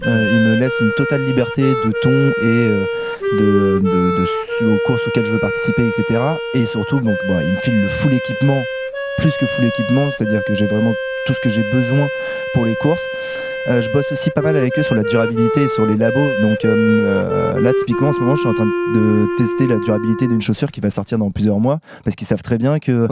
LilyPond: \new Staff \with { instrumentName = "clarinet" } { \time 4/4 \tempo 4 = 94 c''4 ais'4. a'8 ais'4~ | ais'4 g'4 a'4 ais'4~ | ais'2. c''4~ | c''2 cis''2 |
c''1~ | c''2~ c''8 g'8 c''8 ais'8 | a'4 c''4 ais'4 a'8 g'8 | f'1 | }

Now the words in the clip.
Euh, ils me laissent une totale liberté de ton et de, de, de- aux courses auxquelles je veux participer etc et surtout donc bon, ils me filent le full équipement plus que full équipement c'est à dire que j'ai vraiment tout ce que j'ai besoin pour les courses. Euh, je bosse aussi pas mal avec eux sur la durabilité et sur les labos. Donc euh, euh, là, typiquement, en ce moment, je suis en train de tester la durabilité d'une chaussure qui va sortir dans plusieurs mois parce qu'ils savent très bien que